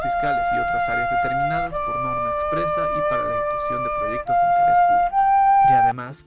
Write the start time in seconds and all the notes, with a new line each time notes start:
0.00 F5
1.71 D5
4.25 F5
5.10 G5